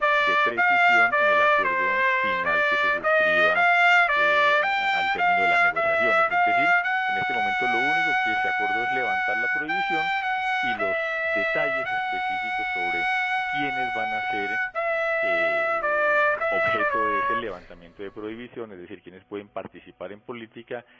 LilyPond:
\new Staff \with { instrumentName = "trumpet" } { \time 4/4 \tempo 4 = 110 d''4 f''4 d''4 c''4~ | c''8 d''4 dis''4 f''4 d''8~ | d''8 g''4 f''4 e''4 f''8~ | f''8 fis''2.~ fis''8~ |
fis''4.~ fis''16 g''4 fis''4 e''16~ | e''4.~ e''16 fis''2~ fis''16~ | fis''2. e''4~ | e''4 d''4 e''8. d''16 cis''4 | }